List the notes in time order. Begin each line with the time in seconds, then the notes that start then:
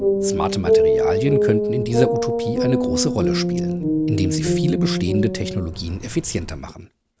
0.00 G3
0.65 A3
1.25 G#3
1.93 A#3
2.55 B3
3.19 F3
3.80 D#3
4.44 F3
5.06 F#3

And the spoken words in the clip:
Smarte Materialien könnten in dieser Utopie eine große Rolle spielen, indem sie viele bestehende Technologien effizienter machen